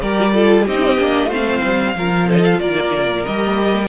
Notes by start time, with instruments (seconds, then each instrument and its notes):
0.01 cello G3, viola G4, violin A#4 D5
0.33 viola F4, violin A4
0.64 cello C4, viola D#4, violin G4 D#5
0.97 cello A#3, viola D4
1.26 cello A3, viola C4, violin C5
1.34 violin F5
1.63 cello G3
1.95 cello F3, viola F4, violin A#4
2.28 violin A4 D#5
2.44 violin F5
2.59 cello A#3, violin A#4 D5
3.24 cello G3, viola G4, violin D#5